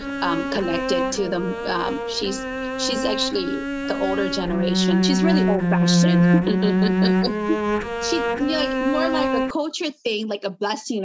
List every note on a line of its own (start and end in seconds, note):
0.00 0.56 C#4
0.61 1.14 C4
1.14 2.24 A#3
2.24 3.33 C4
3.33 4.44 C#4
4.48 5.59 F#3
5.60 6.42 F3
6.42 7.25 F#3
7.26 7.81 G#3
7.82 8.37 A#3
8.38 9.49 C4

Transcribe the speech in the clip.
um, connected to them. Um, she's she's actually the older generation. She's really old fashioned. she like more like a culture thing, like a blessing.